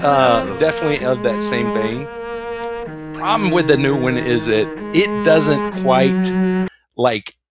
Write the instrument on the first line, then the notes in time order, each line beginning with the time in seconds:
cello
0.00 C4
0.47 A#3
0.99 G#3
1.92 A#3
2.86 D#3
4.78 G#3
5.72 F#3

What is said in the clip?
uh, definitely of that same vein. Problem with the new one is that it doesn't quite like